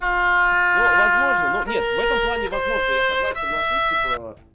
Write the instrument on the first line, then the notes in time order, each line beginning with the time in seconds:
oboe
0.00 F4
1.66 A#4
2.52 C5
3.34 E5